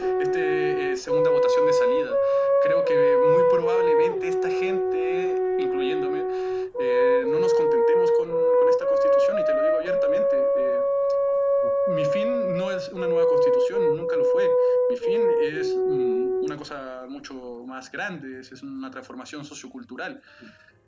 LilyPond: \new Staff \with { instrumentName = "horn" } { \time 4/4 \tempo 4 = 116 fis'2 b'2 | cis''4. b'4. ais'4 | fis'1~ | fis'4 b'4 ais'2 |
b'4 cis''4 dis''4 cis''4~ | cis''1~ | cis''4 b'4. ais'8 b'4~ | b'4 ais'4 fis'2 | }